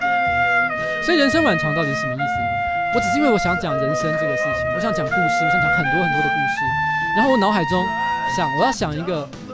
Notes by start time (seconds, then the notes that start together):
0.00 F5
0.69 D#5
2.18 F5
3.68 D#5
5.10 F5
5.83 G5
6.56 A5
7.27 A#5